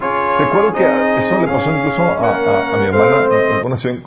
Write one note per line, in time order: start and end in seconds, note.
0.00 0.74 C#4
0.00 0.72 F4
0.00 2.18 G#4
0.00 0.73 C#5
0.73 1.47 C4
0.73 1.46 D#4
0.73 1.46 D#5
1.46 2.92 C#4
1.46 2.19 C#4
1.46 2.19 F5
2.18 2.91 A#3
2.18 2.91 A#4
2.18 2.92 F#5
2.91 3.64 A3
2.91 3.64 C4
2.91 3.64 C5
2.91 3.29 F5
3.30 3.64 D#5